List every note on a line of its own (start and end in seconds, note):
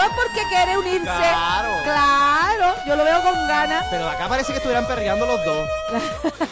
0.00 0.88 A#5
0.89 2.66 G#5
2.66 4.42 F#5
4.42 6.18 D#5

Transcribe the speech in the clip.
es porque quiere unirse. Claro. Claro, yo lo veo con ganas. Pero de acá parece que estuvieran perreando los dos.